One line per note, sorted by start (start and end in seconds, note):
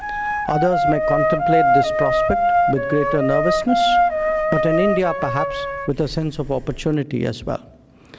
0.00 0.45 G#5
0.45 0.68 F#5
0.70 0.92 F5
0.92 1.38 D#5
1.38 1.83 F5
1.83 2.29 D#5
2.29 2.74 F5
2.75 3.18 C#5
3.18 3.63 D#5
3.66 4.09 F5
4.09 5.00 D#5
5.01 5.92 C#5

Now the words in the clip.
Others may contemplate this prospect with greater nervousness, but in India, perhaps with a sense of opportunity as well.